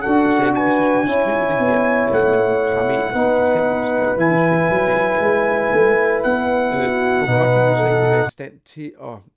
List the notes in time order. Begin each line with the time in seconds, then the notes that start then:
0.00 D4 F#4 A4 F#5
0.54 B4 G#5
1.06 C#4 E4 C#5
1.58 B3
2.11 A3 F#5
3.12 B3 D#4 B4
4.16 E3 E4 G#5
4.69 F#3
5.19 G#3
5.72 A3
6.23 B3 F#5
6.77 F#4
7.26 B2 D#4 B4
7.76 A4